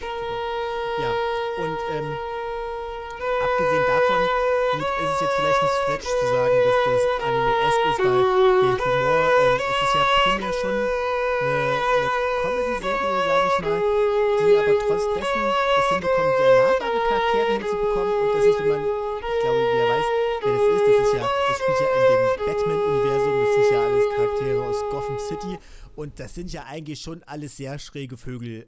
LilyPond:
\new Staff \with { instrumentName = "violin" } { \time 4/4 \tempo 4 = 75 ais'1 | b'2 cis''4. b'8~ | b'4 ais'4 fis'4 b'4 | cis''4 b'2. |
cis''4 gis'2 cis''4 | c''4 ais'4 gis'2 | ais'4. gis'4 cis''8 c''4 | gis'1 | }